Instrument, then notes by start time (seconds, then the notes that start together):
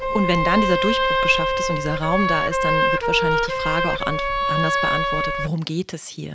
oboe
0.00 C5
2.01 C#5
2.50 C5
3.01 A#4
3.48 C5
3.99 C#5